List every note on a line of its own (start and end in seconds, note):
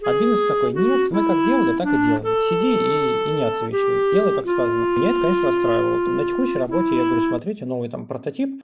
0.00 0.72 G#4
0.72 1.09 F#4
1.10 1.81 E4
1.81 2.18 D4
2.22 3.70 A4
3.70 4.44 G4
4.44 6.66 F4
6.68 7.39 E4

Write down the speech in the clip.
А бизнес такой, нет, мы как делали, так и делаем. Сиди и, и не отсвечивай. Делай, как сказано. Меня это, конечно, расстраивало. На текущей работе я говорю, смотрите, новый там прототип.